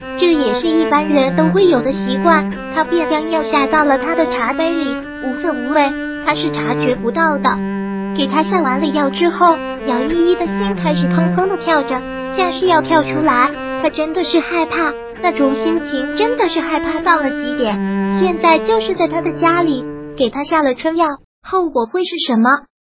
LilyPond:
\new Staff \with { instrumentName = "cello" } { \time 4/4 \tempo 4 = 95 c'8 b8 a8 g8 f8 d8 g4 | c'8 b8 a4 b4 cis'4 | d'2 d4 g4~ | g2. c'8 a8 |
ais8 g8 f4 ais4 c'4 | c4 d'8 c'8 ais2 | a4 d'4 e'4 d'4 | g4 a4 d2 | }